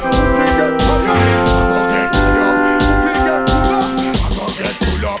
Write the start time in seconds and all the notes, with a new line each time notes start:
0.00 E3 C4 G4 C5
0.53 A#4
1.05 F3 F4 A4
2.08 B2 D4 G4
3.13 C3 C4